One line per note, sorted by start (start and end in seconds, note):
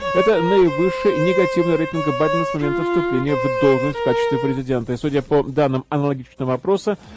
0.00 0.32 C#5
0.32 0.65 A#4
0.66 1.94 C5
1.94 2.59 C#5
2.61 3.26 F4
3.27 3.92 C5
3.92 4.58 A#4